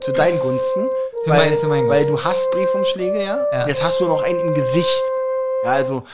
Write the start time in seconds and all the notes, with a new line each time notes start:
0.00 C5
1.13 A#4
2.22 C5
2.98 D5
3.73 C5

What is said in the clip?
zu deinen Gunsten. Für weil, mein- zu meinen Weil Gunsten. du hast Briefumschläge, ja? Ja. Jetzt hast du noch einen im Gesicht. Ja, also